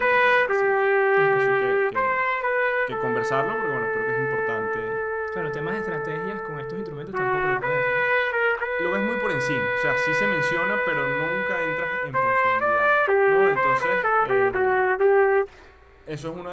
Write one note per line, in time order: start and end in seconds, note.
0.00 0.48 B4
0.48 1.94 G4
1.94 2.43 C5
2.43 2.90 B4
2.90 7.13 A4
7.13 7.61 F#4
7.61 8.32 B4
8.32 8.56 A#4
8.60 12.11 B4
12.13 12.60 C5
12.60 13.08 D5
13.08 13.55 G4
13.55 13.79 C5
13.80 14.03 B4
14.03 14.27 A4
14.29 14.53 G4
14.54 14.99 F#4
14.99 15.48 G4